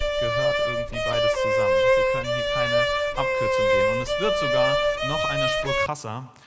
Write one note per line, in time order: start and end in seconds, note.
0.00 0.89 D5
0.93 1.13 D#5
1.13 1.35 D5
1.35 2.24 C5
2.24 3.14 D5
3.15 4.05 C5
4.06 4.97 D5
4.97 5.64 D#5
5.66 5.86 C#5